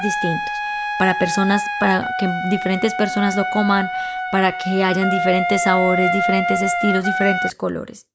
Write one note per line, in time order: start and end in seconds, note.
0.00 2.00 G#5
2.01 5.01 F#5
5.01 7.01 F5
7.03 7.50 F#5